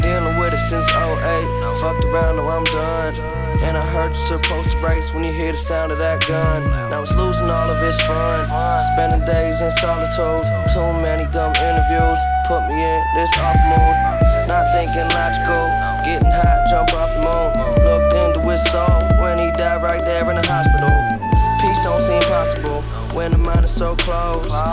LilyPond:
\new Staff \with { instrumentName = "flute" } { \time 4/4 \tempo 4 = 85 e''4 dis''8 cis''8 b'2 | ais'1 | cis''2 dis''2 | fis''4 e''2. |
fis''2 a''4 g''4 | e''8 f''8 g''2 f''4 | e''4 d''4 e''2~ | e''4 g''4 a''4 d''4 | }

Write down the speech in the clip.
Dealing with it since 08. Fucked around, now I'm done. And I heard you're supposed to race when you hear the sound of that gun. Now it's losing all of its fun. Spending days in solitude. Too many dumb interviews. Put me in this off mood. Uh. Not thinking logical. Getting hot, jump off the moon. Looked into his soul when he died right there in the hospital. Peace don't seem possible when the mind is so close.